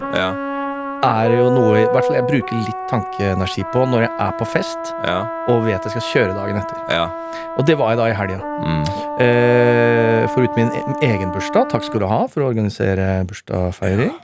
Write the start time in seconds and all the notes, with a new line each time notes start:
0.00 C#4
1.22 B3
2.39 F#4
3.58 E4
8.40 D4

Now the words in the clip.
Ja. Er jo noe i hvert fall jeg bruker litt tankeenergi på når jeg er på fest Ja. og vet jeg skal kjøre dagen etter. ja. Og det var jeg da i helga. Mm. Eh, foruten min e- egen bursdag, takk skal du ha for å organisere bursdagsfeiring.